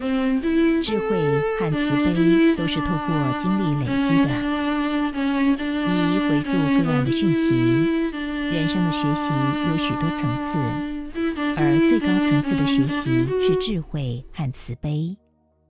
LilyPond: \new Staff \with { instrumentName = "viola" } { \time 4/4 \tempo 4 = 140 c'4 e'4 a'2 | d'4 e'4 d'2~ | d'4 cis'4 d'2 | cis'4 d'2 cis'4 |
b8 e'2~ e'8 d'4~ | d'1~ | d'2 e'8 d'8 e'4 | d'4 cis'4 d'8 e'8 fis'4 | }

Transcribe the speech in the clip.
智慧和慈悲都是透过经历累积的。以回溯个案的讯息，人生的学习有许多层次。而最高层次的学习是智慧和慈悲。